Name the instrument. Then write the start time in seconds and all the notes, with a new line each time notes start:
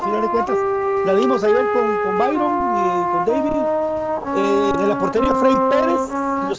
trombone
0.00 F4
0.47 G4
1.41 G#4
2.34 F4
3.27 D#4
4.24 C#4
5.15 C4
6.08 C#4